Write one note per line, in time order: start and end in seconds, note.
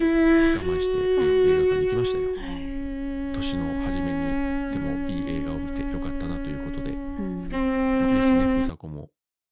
0.00 0.59 E4
0.61 2.39 F#4
2.39 7.49 C#4
7.51 8.70 C4